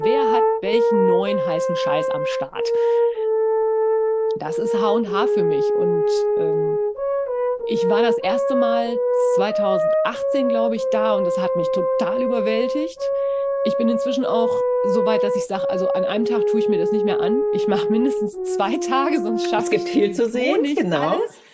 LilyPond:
\new Staff \with { instrumentName = "horn" } { \time 4/4 \tempo 4 = 95 a'4 ais'4 c''2 | ais'4 a'2 ais'4 | gis'2. cis''8 b'8 | ais'4 cis''4 b'4 dis''4 |
cis''4 c''2.~ | c''8 cis''2 b'4.~ | b'8 cis''4 gis'2~ gis'8~ | gis'4 fis'8 f'2~ f'8 | }